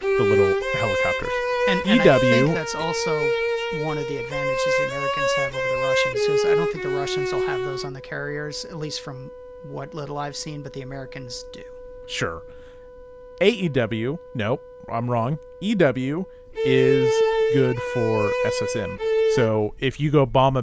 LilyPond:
\new Staff \with { instrumentName = "violin" } { \time 4/4 \tempo 4 = 98 g'4 c''4 b'4 c''4 | ais'2. c''4 | cis''4 c''4 gis'4 fis'4~ | fis'4 b'2.~ |
b'1~ | b'1~ | b'2. a'4~ | a'4 b'2 a'4 | }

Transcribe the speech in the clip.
the little helicopters. And, and EW, I think that's also one of the advantages the Americans have over the Russians because I don't think the Russians will have those on the carriers, at least from what little I've seen, but the Americans do. Sure. AEW, nope, I'm wrong. EW is good for SSM. So if you go bomb a